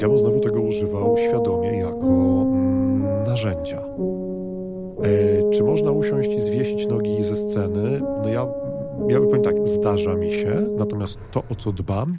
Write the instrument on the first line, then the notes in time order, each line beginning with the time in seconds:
tuba
0.00 G#3
1.01 A#3
2.01 C4
2.99 C#4
3.97 F#3
4.99 G#3
7.98 C#4
8.99 G#3